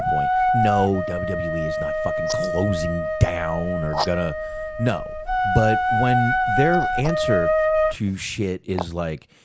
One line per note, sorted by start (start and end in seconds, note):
0.00 0.86 F#5
0.86 5.25 D#5
5.25 7.01 F#5
7.04 7.92 D#5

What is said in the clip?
point. No, WWE is not fucking closing down or gonna, no. But when their answer to shit is like,